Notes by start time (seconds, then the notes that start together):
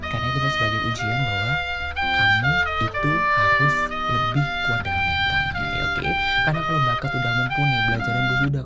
0.02 D#5
0.98 F5
1.95 G5
2.43 F5
2.65 D#5
2.93 D5
3.89 D#5
4.35 F5
4.84 G5
5.53 F5
6.03 G5
6.53 D#5
7.03 F5
7.49 G5
7.98 F5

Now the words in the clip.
karena itu adalah sebagai ujian bahwa kamu itu harus lebih kuat dalam mentalnya ya oke okay? karena kalau bakat udah mumpuni belajar dan sudah